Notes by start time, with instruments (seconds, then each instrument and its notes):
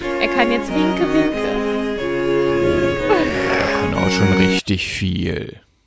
0.00 cello A#3, viola C#4, violin F4 C#5
0.34 cello G#3
0.67 cello F#3, violin A#4 D#5
0.98 cello D#3, violin F#4
1.31 cello G#3, viola C4, violin G#4
1.97 cello C#3, viola F4, violin C#5
2.63 cello C#4
2.98 cello B3, viola D#4
3.28 cello A#3, viola C#4, violin F#4
3.62 cello G#3, violin G#4
3.94 cello F#3, violin A#4 F#5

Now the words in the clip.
Er kann jetzt Winke, Winke. Oh, der kann auch schon richtig viel.